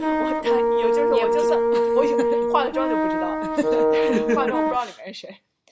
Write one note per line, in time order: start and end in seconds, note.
0.00 0.43 D#4
0.43 2.71 A#3
2.72 3.61 D#4
3.61 4.51 D#3
4.51 4.74 D#4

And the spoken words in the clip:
我大有就是我就算我有化了妆就不知道，化妆我不知道里面是谁。